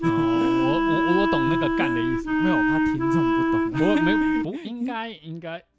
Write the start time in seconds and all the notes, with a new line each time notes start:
0.00 E4
2.23 D#4
2.97 E4
3.70 D#4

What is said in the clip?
哦，我我我懂那个干的意思， 没有，我怕听众不懂。不没不应该应该